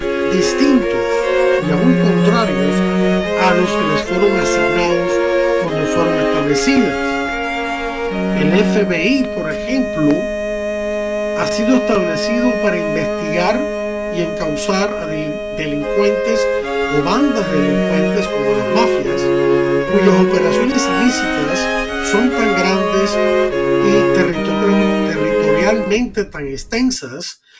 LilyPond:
<<
  \new Staff \with { instrumentName = "violin" } { \time 4/4 \tempo 4 = 74 cis''2. dis''4~ | dis''4 f''4 cis''4 dis''4 | f''2 dis''2~ | dis''1~ |
dis''1~ | dis''8 f''8 dis''2~ dis''8 cis''8~ | cis''4. fis''4 gis''8 fis''8 f''8 | dis''4 cis''4 dis''4 c''4 | }
  \new Staff \with { instrumentName = "violin" } { \time 4/4 gis'4 ais'8 c''8 cis''2 | c''8 cis''8 c''4 ais'4 gis'4~ | gis'4 ais'2 gis'4~ | gis'1~ |
gis'2.~ gis'8 c''8~ | c''8 cis''2 c''4 gis'8~ | gis'8 ais'8 b'8 cis''8 dis''4. cis''8~ | cis''8 c''8 gis'4 ais'4 gis'4 | }
  \new Staff \with { instrumentName = "viola" } { \time 4/4 f'4. fis'8 gis'4 ais'4 | gis'4 f'2 dis'4 | cis'2. c'4~ | c'1~ |
c'2.~ c'8 gis'8~ | gis'4. ais'4 gis'8 fis'8 f'8~ | f'8 fis'4 cis'8 dis'8 gis'4.~ | gis'8 fis'8 f'4 dis'2 | }
  \new Staff \with { instrumentName = "cello" } { \time 4/4 cis'8 c'8 ais4 f4 fis4 | gis4 a4 ais4 c'4 | cis'4 ais4 fis4 gis4~ | gis1~ |
gis1~ | gis8 cis'4 fis4 gis4 cis8~ | cis8 fis8 gis8 ais8 c'4 cis'4 | gis4 cis4 g4 gis4 | }
>>